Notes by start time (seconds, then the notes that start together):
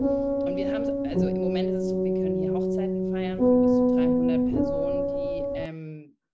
0.00 C#4
1.14 F#3
3.38 B3
4.54 C#4